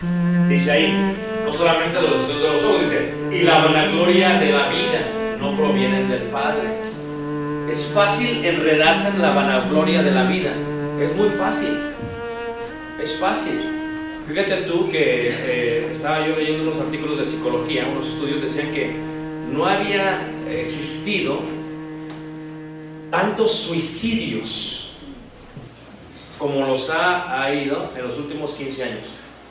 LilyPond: \new Staff \with { instrumentName = "cello" } { \time 4/4 \tempo 4 = 78 f4 g8 a8 ais8 c'8 d'4 | d4 g4 b8 a8 g4 | a4 d2~ d8 g8~ | g8 fis4 d4 d'4 ais8~ |
ais8 dis'2 dis4.~ | dis1~ | dis1~ | dis1 | }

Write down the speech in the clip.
Dice ahí, no solamente los deseos de los ojos, dice, y la vanagloria de la vida no provienen del Padre. Es fácil enredarse en la vanagloria de la vida. Es muy fácil. Es fácil. Fíjate tú que eh, estaba yo leyendo unos artículos de psicología, unos estudios decían que no había existido tantos suicidios como los ha habido en los últimos 15 años.